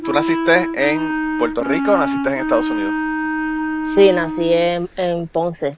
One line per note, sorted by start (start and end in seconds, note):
0.00 0.77 E4
0.77 1.54 D#4
1.59 2.34 C#4
2.34 4.68 D#4